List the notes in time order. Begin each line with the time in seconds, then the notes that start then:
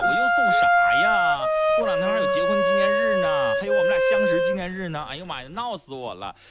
0.00 F5
1.38 D#5
1.82 C#5
3.66 C5